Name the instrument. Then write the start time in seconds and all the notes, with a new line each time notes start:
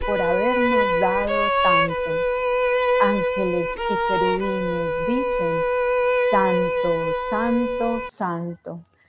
violin
0.01 B4
1.27 C#5
1.88 B4
3.76 A#4
4.39 B4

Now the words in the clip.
por habernos dado tanto. Ángeles y querubines dicen, Santo, Santo, Santo,